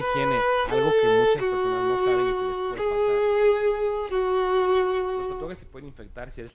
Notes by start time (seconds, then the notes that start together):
0.00 B4
0.70 A4
1.39 F#4
2.77 G#4
4.10 F#4